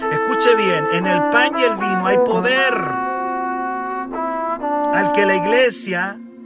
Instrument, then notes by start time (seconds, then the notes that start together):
trombone
0.01 A4
1.03 D4
1.52 E4
1.79 F#4
2.04 B3
2.32 F#3
2.55 F#4
4.14 E4
4.60 D4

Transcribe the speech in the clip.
Escuche bien, en el pan y el vino hay poder. Al que la iglesia